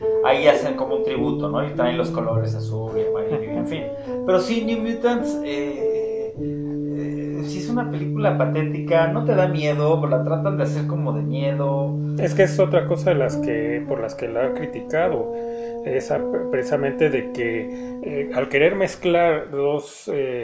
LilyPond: \new Staff \with { instrumentName = "tuba" } { \time 4/4 \tempo 4 = 104 a8 b8 c'8 a8 d4 e4 | a,4 a4 d'8 cis'8 b4 | cis'4 d'4 a4 d4~ | d1~ |
d1~ | d2. d'4 | cis'4 b4 ais2 | b1 | }